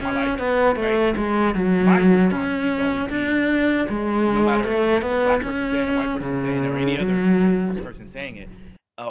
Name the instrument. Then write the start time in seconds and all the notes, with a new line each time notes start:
cello
0.00 C#4
0.38 B3
0.75 A3
1.16 G#3
1.54 F#3
2.31 C#4
3.09 D4
3.89 G#3
4.64 A3
5.01 B3
5.42 C#4
6.20 C#3
6.98 F#3